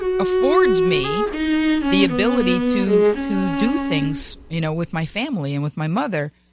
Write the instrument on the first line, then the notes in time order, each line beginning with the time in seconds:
viola
0.00 F#4
1.03 G#4
1.33 D#4
1.81 C#4
2.09 B3
2.87 G#3
3.14 C#4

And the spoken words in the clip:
affords me the ability to to do things, you know, with my family and with my mother.